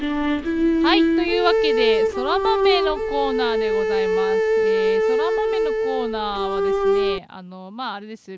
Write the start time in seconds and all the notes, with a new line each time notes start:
0.00 D4
0.43 E4
1.27 A4
2.12 G4
2.95 A4
6.35 G4